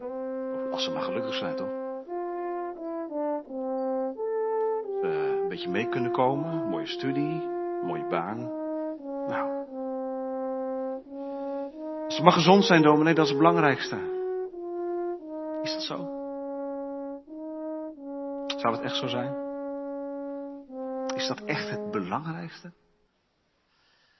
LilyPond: \new Staff \with { instrumentName = "horn" } { \time 4/4 \tempo 4 = 87 c'2. f'4 | e'8 d'8 c'4 a'4 g'4 | f'4 e'4 f'2 | dis'4 cis'4 c'2 |
cis'4 dis'4 ais'4 gis'4 | fis'4 f'4 dis'4 cis'4~ | cis'4 dis'4 cis'2~ | cis'2 c'4 gis4 | }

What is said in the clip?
Als ze maar gelukkig zijn, toch? Ze een beetje mee kunnen komen, mooie studie, mooie baan. Nou. Ze maar gezond zijn, dominee, dat is het belangrijkste. Is dat zo? Zou het echt zo zijn? Is dat echt het belangrijkste?